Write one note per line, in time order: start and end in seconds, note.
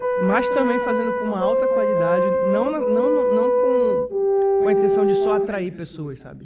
0.00 1.37 B4
1.38 2.76 C5
2.77 4.10 B4
4.10 5.48 G4